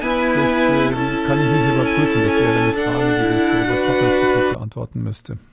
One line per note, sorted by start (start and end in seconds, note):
0.00 0.92 B3
0.00 0.93 E4
0.00 0.90 B4
0.00 0.91 G#5
0.90 2.73 C#4
0.90 2.75 E4
0.90 3.63 A4
0.90 1.85 A5
1.85 2.05 G#5
2.05 2.28 A5
2.28 2.73 G#5
2.73 4.55 D4
2.73 3.20 D4
2.73 4.55 F#5
3.20 3.65 E4
3.65 4.55 F#4
3.65 4.55 B4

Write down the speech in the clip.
Das äh, kann ich nicht überprüfen. Das wäre eine Frage, die das Robert Koch Institut beantworten müsste.